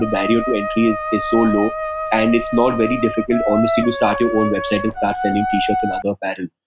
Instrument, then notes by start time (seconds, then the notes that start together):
flute
0.00 D#5
3.29 E5
3.82 C#5
4.93 F#5